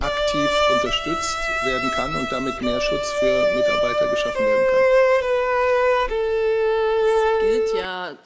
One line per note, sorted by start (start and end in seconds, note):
0.02 0.85 D5
0.85 2.59 E5
2.62 4.34 D5
4.34 5.21 C5
5.21 6.08 B4
6.09 7.83 A4